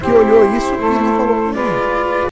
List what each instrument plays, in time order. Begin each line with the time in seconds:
0.00 double bass C4, cello E4, saxophone G4, flute C5
0.78 double bass A3, saxophone A4
1.53 double bass G#3, cello F4, saxophone B4, flute D5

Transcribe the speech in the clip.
que olhou isso e não falou, hum,